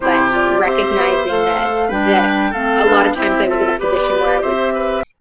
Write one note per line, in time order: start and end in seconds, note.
0.00 0.62 C3
0.00 0.31 E4
0.00 0.61 G4
0.00 0.29 C5
0.31 0.62 F4
0.31 0.65 D5
0.61 0.94 C4
0.61 1.26 G4
0.61 1.87 C5
0.61 1.27 E5
0.95 1.26 B3
1.27 1.91 A3
1.27 1.90 A4
1.27 1.90 F5
1.87 2.53 G3
1.87 2.53 D4
1.87 2.50 B4
1.87 2.53 G5
2.50 2.83 A3
2.50 2.85 C4
2.50 3.13 A4
2.50 3.16 F5
2.83 3.15 B3
2.83 3.15 D4
3.14 3.78 C4
3.14 3.46 E4
3.14 3.45 G4
3.14 3.79 E5
3.47 3.77 F4
3.47 3.79 A4
3.77 4.42 B3
3.77 5.03 G4
3.77 4.41 B4
3.77 4.42 D5
4.41 5.03 C4
4.41 4.73 C5
4.41 5.03 E5
4.74 5.03 B4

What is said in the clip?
But recognizing that that a lot of times I was in a position where I was